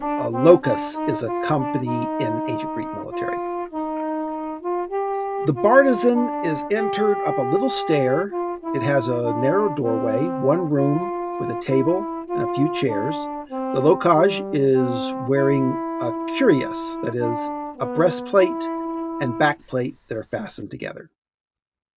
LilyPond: \new Staff \with { instrumentName = "saxophone" } { \time 4/4 \tempo 4 = 98 d'8 c'8 d'8 dis'8 f'8 d'8 dis'4~ | dis'4 f'4 dis'4. f'8 | g'4 f'4 d'4 g'4~ | g'4. f'8 e'4 d'4 |
c'4. f'4. e'4 | f'4 d'4 c'4 g4 | c'4 e'2. | d'4 b4 e'2 | }